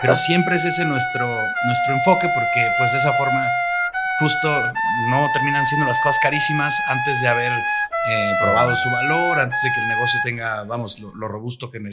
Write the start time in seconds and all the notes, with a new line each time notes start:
0.00 F#5
1.55 F5
3.92 F#5
4.74 A5
6.31 G#5
7.91 E5
8.67 F#5
9.50 G#5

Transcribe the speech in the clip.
Pero siempre es ese nuestro, nuestro enfoque porque pues de esa forma justo no terminan siendo las cosas carísimas antes de haber eh, probado su valor, antes de que el negocio tenga, vamos, lo, lo robusto que,